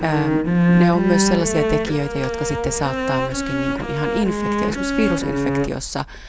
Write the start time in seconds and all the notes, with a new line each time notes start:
0.00 D#3
0.45 F3
0.93 G3
1.39 A3
1.89 A#3
2.84 C4
3.31 C#4
3.80 A#3
4.26 G#3
4.74 C#4
5.21 C#3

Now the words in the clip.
Ne on myös sellaisia tekijöitä, jotka sitten saattaa myöskin niin kuin ihan infektio, esimerkiksi virusinfektiossa